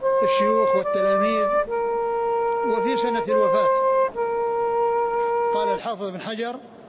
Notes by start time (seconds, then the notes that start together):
0.00 C5
0.82 D5
1.66 A#4
3.27 C5
4.14 A#4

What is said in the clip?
الشيوخ والتلاميذ وفي سنة الوفاة. قال الحافظ بن حجر